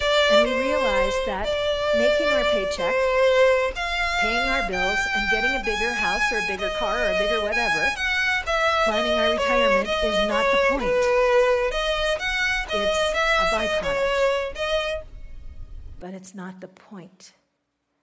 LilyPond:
\new Staff \with { instrumentName = "violin" } { \time 4/4 \tempo 4 = 128 d''4 c''2 d''4~ | d''2 c''2 | f''2 g''2 | gis''2 dis''2 |
gis''4 fis''4 e''4 dis''4 | cis''4 dis''4 cis''4 b'4~ | b'4 dis''4 fis''4 dis''4 | e''4 dis''8 cis''4. dis''4 | }